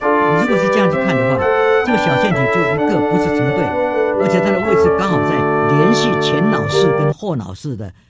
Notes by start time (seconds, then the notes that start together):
0.00 D4 F4 A4 D5
0.46 G3 G4 B4
0.92 C4 C5 E5
1.37 A3 A4 F#5
1.83 B3 D4 B4 G5
2.30 C#4 E4 A4 E5
2.76 D4 F#5
3.46 C#4
3.70 B3 B4
3.92 A3
4.14 G3 E5
4.61 A3 C#4 A4
4.84 D5
5.05 D3 A3 F#4
6.70 G3 A#3 G4